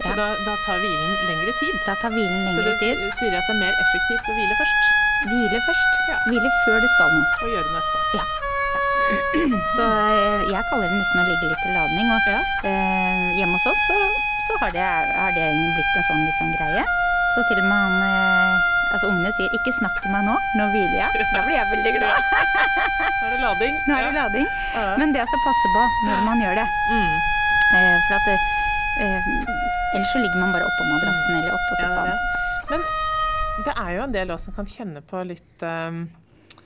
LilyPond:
\new Staff \with { instrumentName = "oboe" } { \time 4/4 \tempo 4 = 57 dis''2 f''4 fis''4 | gis''4 fis''4 f''4 dis''4 | cis''4 dis''4 f''4 g''4 | gis''2 g''2 |
f''2. g''4~ | g''1 | ais''4 gis''2. | f''2. dis''4 | }